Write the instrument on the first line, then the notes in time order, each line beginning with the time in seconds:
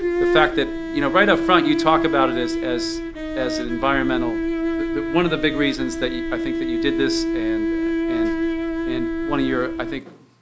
viola
0.00 F4
0.50 E4
3.14 D#4
3.67 E4
5.25 D#4
5.77 E4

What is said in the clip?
the fact that you know right up front you talk about it as as as an environmental. The, the, one of the big reasons that you, I think that you did this, and and and one of your I think